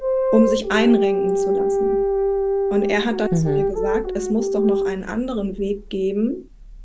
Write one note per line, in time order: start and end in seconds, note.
0.00 0.62 C5
0.62 3.10 G4
3.10 3.41 F#4
3.44 3.73 G4
3.73 4.04 A4
4.04 4.35 F#4
4.36 4.98 G4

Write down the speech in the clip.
um sich einrenken zu lassen. Und er hat dann mhm. zu mir gesagt, es muss doch noch einen anderen Weg geben,